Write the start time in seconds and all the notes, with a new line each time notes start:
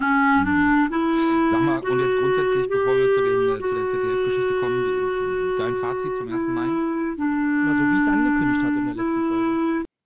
0.00 C#4
0.44 D4
0.90 E4
1.82 F#4
2.68 G4
3.59 F#4
6.27 E4
7.17 D4
8.95 E4